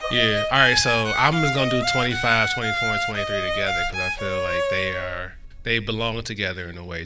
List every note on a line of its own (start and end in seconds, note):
0.00 0.52 D#5
0.55 1.05 G#5
1.05 1.31 F#5
1.32 1.56 F5
1.56 1.82 D#5
1.82 2.08 F5
2.10 2.61 F#5
2.61 3.13 F5
3.14 3.66 D#5
3.66 3.92 F5
3.93 4.17 G#5
4.17 5.22 C#5